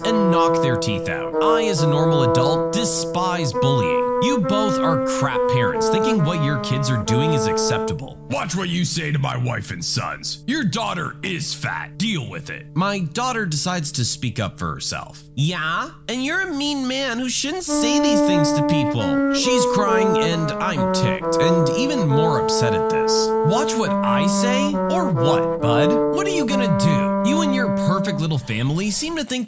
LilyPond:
\new Staff \with { instrumentName = "bassoon" } { \time 4/4 \tempo 4 = 68 e4. dis8 e2 | b4 c'4 b8 a8 gis4 | a4 d2.~ | d1~ |
d1 | d'4. cis'8 b8 a8 gis8 fis8 | e4 a2 g4 | fis8 e8 d4 g2 | }